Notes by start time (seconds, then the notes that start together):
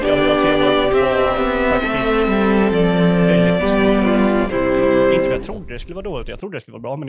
0.00 B3 D4 G4 D5
0.91 C4 E5
1.36 B3
1.82 A3 A4
2.27 G3
2.71 F3 D5
3.58 G3 B3 G4
4.04 F4
4.49 C3 G3 E4 C5